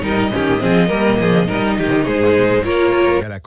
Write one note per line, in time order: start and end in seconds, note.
0.00 0.31 G3
0.00 0.29 D#4
0.00 0.31 A#4
0.06 2.07 D#5
0.32 0.63 D#3
0.32 0.58 C#4
0.32 0.62 G4
0.58 0.89 F3
0.58 0.87 C4
0.58 0.88 G#4
0.87 1.18 G3
0.87 1.45 A#3
0.87 1.17 A#4
1.19 1.48 F3
1.19 1.47 G#4
1.47 1.79 G3
1.47 2.63 D#4
1.47 1.77 A#4
1.77 2.05 D#3
1.77 2.05 G4
2.05 2.63 G#3
2.05 2.63 G#4
2.05 2.64 C5
2.63 3.22 A#3
2.63 3.22 F4
2.63 3.23 A#4
2.63 3.22 C#5